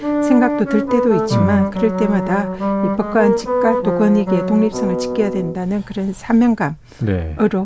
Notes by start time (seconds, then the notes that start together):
0.00 D4
0.63 C#4
0.86 B3
1.07 A3
1.28 G3
1.74 F#3
2.58 G3
2.97 G#3
3.17 A#3
3.44 B3
3.82 F3
4.25 F#3
4.70 B2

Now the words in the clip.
생각도 들 때도 있지만 음. 그럴 때마다 이 법관직과 또 권익의 독립성을 지켜야 된다는 그런 사명감으로 네.